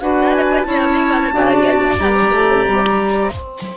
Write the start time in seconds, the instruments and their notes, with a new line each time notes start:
0.00 bassoon D4, clarinet F#4, oboe B4, flute F#5
0.32 flute G#5
0.62 bassoon C#4, clarinet E4, oboe C#5, flute A5
1.31 bassoon D4, clarinet F#4, oboe D5
1.98 bassoon G3, clarinet G4, flute A#5
2.31 bassoon A3
2.67 bassoon G3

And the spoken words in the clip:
Dale pues, mi amigo, a ver, ¿para qué ay, tus saludos? Bueno, bueno.